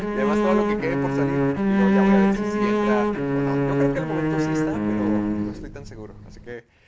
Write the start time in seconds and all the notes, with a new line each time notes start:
0.00 G#3
0.79 C#3
1.55 G3
2.35 G#3
3.16 C#3
3.97 D#3
4.73 G#2